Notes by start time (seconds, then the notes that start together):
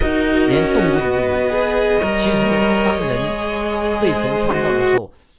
0.00 D#4 F#4 A#4 D#5
0.50 C#4
0.99 B3 B4
1.50 G#4
1.99 G3 A#4 C#5
2.99 G#3 G#4
4.00 C5
4.52 F#4